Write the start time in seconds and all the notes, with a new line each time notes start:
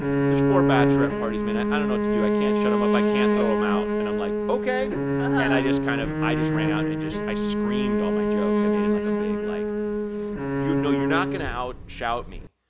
0.00 C#3
1.09 G#3
4.94 C#3
6.02 D#3
7.11 G#3
10.35 C#3